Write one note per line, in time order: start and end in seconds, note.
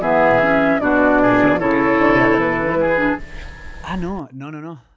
0.00 0.79 E3
0.00 0.40 B3
0.00 0.80 G#4
0.00 0.80 E5
0.42 0.80 C#4
0.80 1.59 B2
0.80 1.59 D4
0.80 1.22 F#4
0.80 1.59 D5
1.22 1.59 G#4
1.59 1.97 C#3
1.59 2.96 E4
1.59 2.78 A4
1.59 2.38 C#5
1.97 2.37 D3
2.37 3.16 E3
2.37 3.17 B4
2.80 3.20 G#4
2.96 3.16 D4